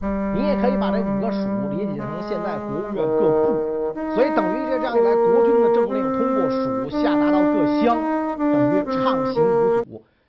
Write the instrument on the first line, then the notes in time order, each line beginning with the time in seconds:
bassoon
0.01 G3
1.97 G#3
2.95 D#3
3.94 D#4
4.92 A#3
5.87 C4
6.91 D4
7.89 D#4
8.37 D4
8.85 C4
9.34 A#3